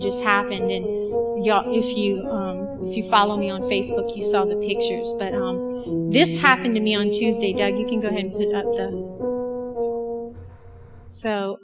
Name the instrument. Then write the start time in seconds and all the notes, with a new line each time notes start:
tuba
0.00 B3
0.58 A#3
0.81 G#3
1.11 A#3
1.63 B3
2.22 C#4
2.78 F#3
3.35 C#4
3.59 B3
3.89 A#3
4.18 G#3
4.74 A#3
5.30 B3
5.86 E3
6.41 F#3
6.94 G#3
7.22 A#3
7.53 B3
8.05 F#3
8.33 G#3
8.63 A#3
8.91 F#3
9.19 B3
9.74 A#3